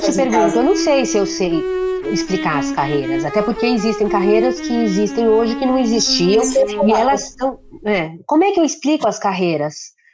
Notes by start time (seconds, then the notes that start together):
0.00 E4
1.50 F#4
2.05 E4
2.27 D#4
2.49 C#4
2.78 D#4
3.02 E4
3.27 G#4
3.55 A4
3.77 G#4
4.06 F4
4.56 D#4
5.06 C#4
6.04 C4
6.55 G#3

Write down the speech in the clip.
te pergunto, eu não sei se eu sei explicar as carreiras, até porque existem carreiras que existem hoje que não existiam e elas estão. É, como é que eu explico as carreiras?